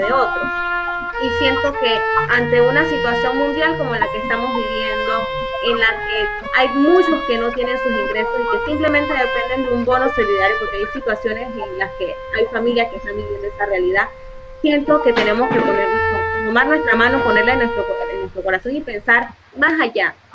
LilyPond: \new Staff \with { instrumentName = "oboe" } { \time 4/4 \tempo 4 = 105 f'2 ais'4 a'4 | ais'2. c''4~ | c''2~ c''16 gis'4 cis''8.~ | cis''4~ cis''16 c''4 ais'4 c''8.~ |
c''4~ c''16 d''2 c''8.~ | c''1~ | c''2 ais'4 a'4~ | a'4 ais'2. | }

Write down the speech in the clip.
de otro y siento que ante una situación mundial como la que estamos viviendo, en la que hay muchos que no tienen sus ingresos y que simplemente dependen de un bono solidario, porque hay situaciones en las que hay familias que están viviendo esa realidad, siento que tenemos que poner, tomar nuestra mano, ponerla en nuestro, en nuestro corazón y pensar más allá.